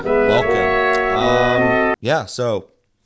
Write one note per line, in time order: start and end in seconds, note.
0.00 0.42 G#3
0.00 0.39 B3
0.00 0.40 B4
0.00 1.21 E5
0.40 1.19 A#3
0.40 1.94 F#4
0.40 1.18 C#5
1.19 1.54 B3
1.19 1.58 B4
1.19 1.94 D#5
1.54 1.93 C4
1.54 1.94 A4